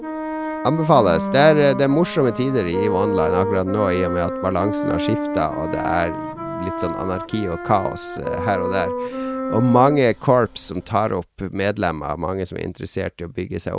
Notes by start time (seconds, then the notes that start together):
0.00 D#4
0.92 G3
1.85 G#3
2.71 A#3
3.65 C4
4.56 D4
5.49 D#4
6.36 E4
7.29 F4
8.21 B3
9.10 C4